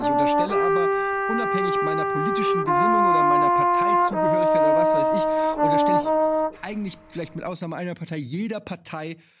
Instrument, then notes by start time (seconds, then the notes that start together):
trombone
0.00 D4
0.49 G4
2.66 F4
4.12 D#4
5.56 D4
6.03 D#4